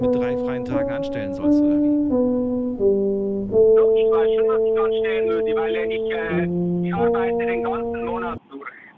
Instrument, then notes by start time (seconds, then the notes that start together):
tuba
0.00 B3
0.71 C#4
1.40 D4
2.10 B3
2.78 G3
3.51 A3
6.29 F3
6.96 A#3